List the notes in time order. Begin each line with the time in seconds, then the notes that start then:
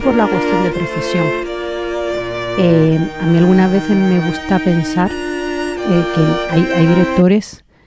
0.00 A#3 D4 F4 A#4
0.70 A3 F4 C5
1.42 A#3 A#4 D5
2.15 A#2
2.88 D#3 D#4 G5
4.34 D#4
5.05 D4 F4 A#5
5.76 A#3 D5 G5
6.50 C4 E4 C5
6.86 A#4
7.07 C5